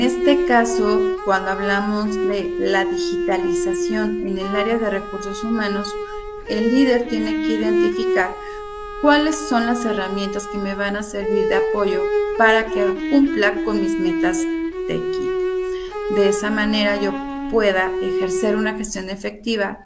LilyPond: \new Staff \with { instrumentName = "viola" } { \time 4/4 \tempo 4 = 102 f'4 fis'4 gis'4. fis'8 | f'2.~ f'8 g'8 | gis'2. ais'4 | dis'4 f'8 fis'8 gis'2~ |
gis'2. a'4 | gis'4 a'8 fis'8 dis'8 e'16 fis'16 e'4~ | e'4 fis'2 gis'4 | cis'2 fis'2 | }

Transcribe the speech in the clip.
este caso, cuando hablamos de la digitalización en el área de recursos humanos, el líder tiene que identificar cuáles son las herramientas que me van a servir de apoyo para que cumpla con mis metas de equipo. De esa manera yo pueda ejercer una gestión efectiva